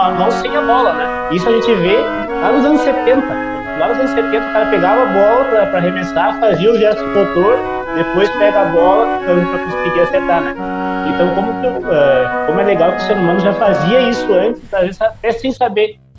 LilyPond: <<
  \new Staff \with { instrumentName = "flute" } { \time 4/4 \tempo 4 = 132 fis'4 cis''4 dis''2 | e''4 fis''2 gis''4 | e''1~ | e''1~ |
e''16 fis''4 gis''2 fis''8.~ | fis''16 gis''2. fis''8.~ | fis''2 dis''2~ | dis''4 cis''2 b'4 | }
  \new Staff \with { instrumentName = "oboe" } { \time 4/4 cis'4 fis'2 b'4~ | b'4 cis''4 b'8 a'8 gis'4~ | gis'1~ | gis'2.~ gis'16 cis''8.~ |
cis''8. b'2.~ b'16~ | b'16 cis''4 d''4 cis''4 ais'8.~ | ais'2 fis'2 | gis'2 fis'2 | }
  \new Staff \with { instrumentName = "clarinet" } { \time 4/4 ais4 cis'4 b4 fis'4 | e'8 dis'8 cis'4 dis'2 | cis'1~ | cis'2.~ cis'16 gis'8.~ |
gis'16 fis'4 e'4 d'8 e'8 fis'8.~ | fis'2~ fis'16 f'4 cis'8.~ | cis'2 b2~ | b2 ais4 dis'4 | }
  \new Staff \with { instrumentName = "bassoon" } { \time 4/4 fis4 ais4 b4 b,8 ais8 | gis4 ais4 b4 c'4 | cis'2 cis2~ | cis2.~ cis16 cis'8.~ |
cis'16 dis'4 e'4 b8 cis'8 d'8.~ | d'16 cis'4 b4 cis'4 fis8.~ | fis2 b,4 b8 ais8 | gis8 fis8 e4 fis4 b,4 | }
>>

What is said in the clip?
a mão sem a bola, né? Isso a gente vê lá nos anos 70. Tipo, lá nos anos 70, o cara pegava a bola para arremessar, fazia o gesto motor, depois pega a bola para conseguir acertar, né? Então, como, que, uh, como é legal que o ser humano já fazia isso antes, às vezes até sem saber.